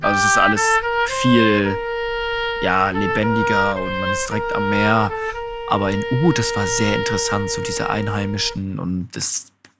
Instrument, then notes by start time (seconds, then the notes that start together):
oboe
0.01 G4
0.55 A4
0.82 A#4
1.08 C5
1.63 A#4
2.93 A4
3.21 A#4
3.75 C5
4.30 A#4
5.09 A4
5.33 A#4